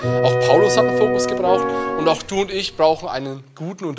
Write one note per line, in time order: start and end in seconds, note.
0.00 0.73 B2
0.00 1.42 B3
0.00 2.17 F#4
0.00 1.43 D#5
0.73 1.43 B3
1.42 2.15 A#3
1.42 2.14 C#4
1.42 2.19 C#5